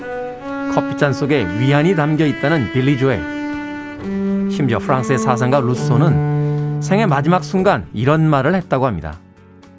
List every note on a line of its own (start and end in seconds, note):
0.00 0.39 B3
0.39 1.28 C#4
1.28 2.18 D4
2.19 3.09 E4
3.10 3.99 D4
4.01 4.91 G3
4.91 5.78 A3
5.78 7.57 D3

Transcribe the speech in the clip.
커피잔 속에 위안이 담겨 있다는 빌리 조엘, 심지어 프랑스의 사상가 루소는 생의 마지막 순간 이런 말을 했다고 합니다.